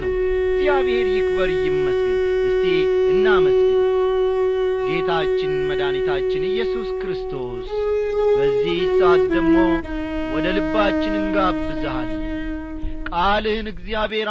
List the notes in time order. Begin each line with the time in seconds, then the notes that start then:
0.00 F#4
7.67 G#4
8.77 F#4
9.29 E4
9.82 D#4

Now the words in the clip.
ነው። እግዚአብሔር ይክበር ይመስገን። እስቲ እናመስግን። ጌታችን መድኃኒታችን ኢየሱስ ክርስቶስ በዚህ ሰዓት ደግሞ ወደ ልባችን እንጋብዝሃለን ቃልህን እግዚአብሔር